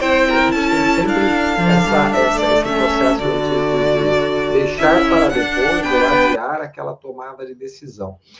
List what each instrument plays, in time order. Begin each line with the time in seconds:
0.00 cello C4, viola E4, violin C5 G5
0.28 violin A#4
0.51 cello C#4, violin A4 A5
1.05 cello D4, violin F5
1.57 cello F3, viola D4
1.86 cello G3
2.12 cello A3, violin E5
2.37 violin D5
2.64 viola C#4, violin E5
3.18 cello D3, viola F#4, violin D5
4.78 cello C#4, viola E4, violin E5
5.29 viola D4, violin F#5
5.36 cello D4
5.82 cello B3, violin B4 G5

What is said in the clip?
E a gente tem sempre essa, essa, esse processo de, de, de deixar para depois ou adiar aquela tomada de decisão.